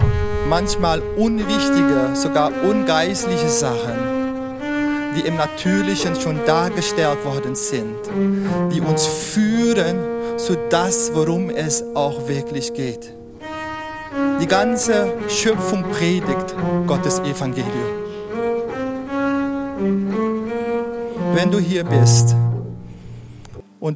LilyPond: \new Staff \with { instrumentName = "double bass" } { \time 4/4 \tempo 4 = 85 gis2 cis'4. c'8~ | c'8 ais4 c'4 d'4 dis'8 | d'8 c'8 ais8 gis2 g8 | f8 dis4 ais2~ ais8~ |
ais2. dis'4 | cis'8 b8 ais8 gis8 fis8 gis8 fis8 f8 | fis4 gis4 ais8 c'8 cis'4 | g8 a8 ais4 f4 ais,4 | }